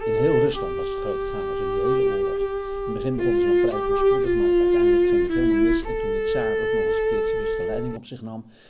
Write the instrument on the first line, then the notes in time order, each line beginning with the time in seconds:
viola
0.00 A4
0.54 G4
3.18 F4
3.71 G4
4.24 F4
5.29 E4
5.84 A4